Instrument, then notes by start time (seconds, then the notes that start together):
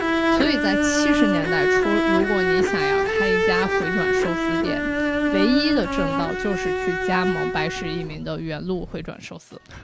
cello
0.00 E4
0.43 D4
1.45 F#4
1.82 E4
2.23 F#4
2.66 G4
3.06 A4
3.62 G4
3.82 F#4
4.25 E4
4.64 D4
5.84 C#4
6.23 F#4